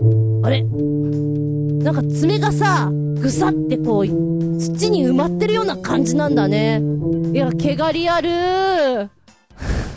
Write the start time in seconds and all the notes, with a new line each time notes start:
0.00 A2
0.71 D3
3.32 D#3
4.06 E3
4.80 F3
5.52 F#3
5.88 E3
6.26 D3
7.01 E3